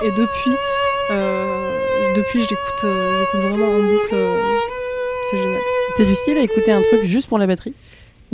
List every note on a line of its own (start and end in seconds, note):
0.00 1.18 C#5
1.19 2.35 C5
2.35 3.53 C#5
3.54 4.09 G#4
4.09 4.68 A#4
4.68 6.44 B4
6.48 7.06 A4